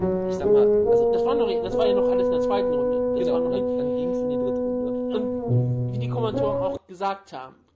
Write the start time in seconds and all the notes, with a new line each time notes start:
0.00 F#3
0.43 G#3
0.85 A#3
1.70 B3
5.48 B2
6.33 C#4